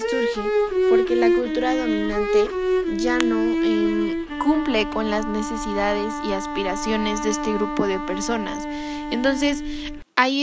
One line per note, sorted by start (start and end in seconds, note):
0.00 0.34 A#4
0.34 0.70 G#4
0.70 1.06 F#4
1.07 1.43 F4
1.44 2.11 D#4
2.11 2.47 G#4
2.50 2.84 F#4
2.84 4.27 E4
4.29 10.00 D4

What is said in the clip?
surge porque la cultura dominante ya no eh, cumple con las necesidades y aspiraciones de este grupo de personas. Entonces, ahí